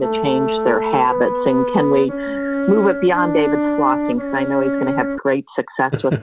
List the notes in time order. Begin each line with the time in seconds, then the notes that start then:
0.00 A3
1.05 B3
2.06 C#4
3.13 D4
4.16 C#4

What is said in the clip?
to change their habits? And can we move it beyond David's flossing because I know he's going to have great success with